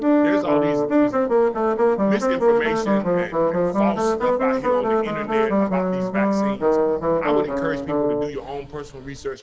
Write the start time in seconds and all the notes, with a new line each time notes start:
0.00 D4
0.44 D3
0.88 D4
1.11 C4
1.28 A#3
1.54 A3
1.77 A#3
1.97 G3
2.20 C4
2.39 A#3
2.63 A3
2.84 G3
3.03 F3
3.31 E3
3.52 F3
3.72 G3
3.95 A3
4.19 B3
4.38 C4
4.62 B3
4.82 A3
5.05 G#3
5.26 A3
5.48 G3
5.69 F#3
6.12 G3
6.60 D#3
7.00 E3
7.23 D3
7.46 C#3
7.86 D3